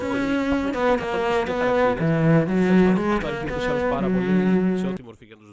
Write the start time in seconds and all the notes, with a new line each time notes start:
0.01 C#4
0.73 B3
0.98 A#3
1.47 B3
1.99 E3
2.47 F#3
2.96 G#3
3.22 A#3
3.49 B3
3.98 F#3